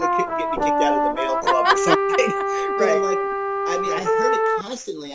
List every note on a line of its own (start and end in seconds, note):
0.00 0.28 F4
0.28 0.57 E4
0.59 1.15 D4
1.15 1.43 E4
1.45 1.72 F4
1.72 4.02 G4
4.04 4.61 A4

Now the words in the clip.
going to get me kicked out of the male club or something. right. I'm like, I mean, right. I heard it constantly.